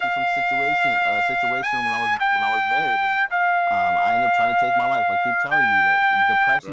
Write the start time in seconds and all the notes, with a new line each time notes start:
0.00 F5
1.62 G#5
2.19 G5
3.30 F5
5.50 G5